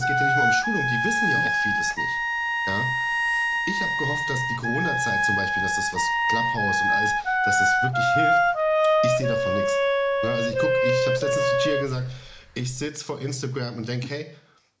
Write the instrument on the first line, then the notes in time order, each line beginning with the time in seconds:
clarinet
0.00 F#5
0.63 G#5
1.96 A#5
4.62 G#5
5.94 A#5
6.56 G#5
7.24 F#5
7.92 F5
8.54 D#5
9.21 C#5
10.53 C5
11.21 C#5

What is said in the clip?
Es geht ja nicht mal um Schulung. Die wissen ja, ja. auch vieles nicht. Ja. Ich habe gehofft, dass die Corona-Zeit zum Beispiel, dass das was Clubhouse und alles, dass das wirklich hilft. Ich sehe davon nichts. Ne, also ich gucke, ich habe es letztens zu Chia gesagt, ich sitze vor Instagram und denke, hey,